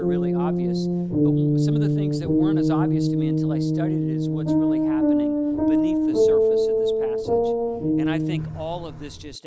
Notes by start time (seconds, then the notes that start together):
0.00 F3
1.12 D3
2.25 D#3
4.45 D#4
5.00 D4
5.57 D#4
6.13 A3
7.27 A#3
7.80 D#3